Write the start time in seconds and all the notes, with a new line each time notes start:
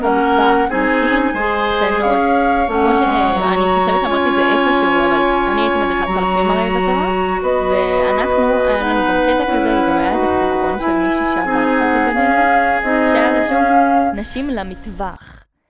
0.00 A#3 C#4 A#4 F#5
0.69 C4 D#4 G#4 G#5
1.33 G#3 G#4 C5
2.01 C#4 C#5 F5
2.66 A3 C#4 F#5
3.05 G#3
3.33 F#3 F#4 A#5
4.04 C#4 F4 G#5
6.06 F#3 F#4 A#5
7.41 B3 B4 D#5
8.78 D#4 F#5
9.45 C#4 E4
10.10 D#4 F#4
10.78 E4 G#5
11.44 C4 D#4 G#4
11.78 F#5
12.13 C#4 F5
12.82 C4 D#4 D#5
13.46 C#4 F5